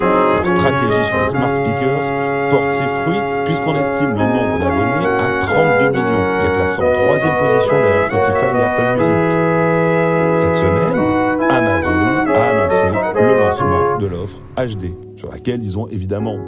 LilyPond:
<<
  \new Staff \with { instrumentName = "trumpet" } { \time 4/4 \tempo 4 = 137 gis'4 cis''4 dis''4 f''4~ | f''1~ | f''4. gis''4~ gis''16 f''8. fis''8~ | fis''8 f''4 fis''2 dis''8~ |
dis''4. e''4 fis''8 e''8 dis''8~ | dis''8 e''2.~ e''8~ | e''4 fis''4 gis''4 fis''4 | e''4 dis''8 e''16 fis''16 dis''4 cis''4 | }
  \new Staff \with { instrumentName = "horn" } { \time 4/4 dis'4 gis'2.~ | gis'1~ | gis'2.~ gis'8 fis'8~ | fis'8 gis'4 ais'2 fis'8~ |
fis'8 b'2 cis''4 b'8~ | b'1~ | b'2.~ b'8 c''8 | cis''4. c''16 ais'16 c''4 gis'4 | }
  \new Staff \with { instrumentName = "trombone" } { \time 4/4 c'4 cis'4. c'8 cis'4~ | cis'1~ | cis'4. dis'4 cis'4.~ | cis'8 b4 cis'2 b8~ |
b8 fis'4 gis'4 fis'4.~ | fis'8 gis'2.~ gis'8~ | gis'4 fis'4 e'4 fis'4 | gis'4 a'8 dis'8 gis'8 fis'8 f'4 | }
  \new Staff \with { instrumentName = "tuba" } { \time 4/4 fis4 f8 cis8 gis4 cis4~ | cis1~ | cis8 cis'4 c'4 cis'4 ais8~ | ais8 gis4 fis2 b8 |
cis'8 b8 a8 gis4 ais4 b8~ | b8 e2.~ e8~ | e4 dis'4 e'4 dis'4 | cis'4 fis4 gis4 cis4 | }
>>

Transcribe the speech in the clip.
Leur stratégie sur les smart speakers porte ses fruits puisqu'on estime le nombre d'abonnés à 32 millions, les plaçant en troisième position derrière Spotify et Apple Music. Cette semaine, Amazon a annoncé le lancement de l'offre HD, sur laquelle ils ont évidemment